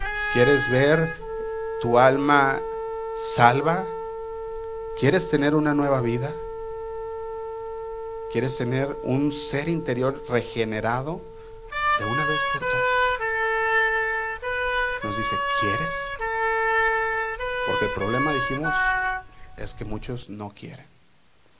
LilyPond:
\new Staff \with { instrumentName = "oboe" } { \time 4/4 \tempo 4 = 100 gis'2 a'2~ | a'1~ | a'1~ | a'1~ |
a'2.~ a'8 d''8 | cis''4 b'4 a'2 | b'4 cis''2 a'4~ | a'4 b'4 cis''4 fis'4 | }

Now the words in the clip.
¿Quieres ver tu alma salva? ¿Quieres tener una nueva vida? ¿Quieres tener un ser interior regenerado de una vez por todas? Nos dice, ¿quieres? Porque el problema, dijimos, es que muchos no quieren.